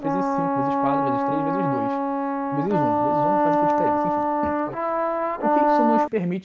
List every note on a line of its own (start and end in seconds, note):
0.00 2.69 C#4
2.69 4.72 D4
4.72 5.40 E4
5.40 6.08 D4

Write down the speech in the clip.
vezes 5 vezes 4 vezes 3 vezes 2 vezes 1. Vezes 1 não faz muita diferença, enfim. É. O que isso nos permite